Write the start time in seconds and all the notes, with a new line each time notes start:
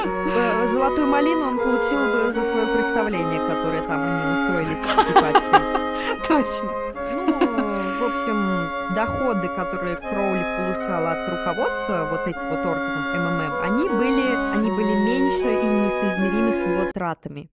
0.00 F#3 F#4 A#4 C#5
0.77 B3 B4 D#5
1.54 A#3 G#4 F5
1.93 G#3
2.32 A#3 C#4 A#4 F#5
3.09 C4 D#4 G#4 D#5
3.87 C#4 F5
4.62 G#3 C4 D#5
5.03 A#3 C#4
5.39 C4 D#4
6.16 G#3 G#4 C5
6.93 C#4 C#5 F5
10.01 C4 D#5 G#5
10.79 F#5
11.55 G#3 C5
12.31 C#4 C#5 F5
13.48 B3
13.85 A#3 C#4 F#5
14.24 G#3
14.62 F#3 F#4 A#5
15.01 A#4
15.39 B3 D#5 G#5
16.15 C#4 F4 C#5
16.56 B4